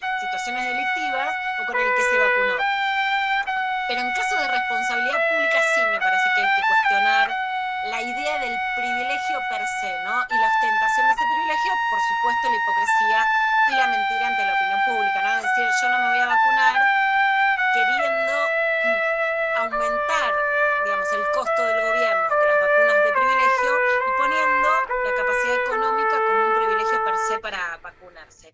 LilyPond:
\new Staff \with { instrumentName = "trumpet" } { \time 4/4 \tempo 4 = 70 fis''2 b'4 g''4 | fis''2 e''4 fis''8 g''16 a''16 | g''8 fis''2.~ fis''8 | a''4 ais''2 a''4 |
g''2 fis''4 a''8 g''8~ | g''8 fis''8 e''2 d''4~ | d''4 e''4 d''4 c''8 b'8 | c''4 b'4 a'2 | }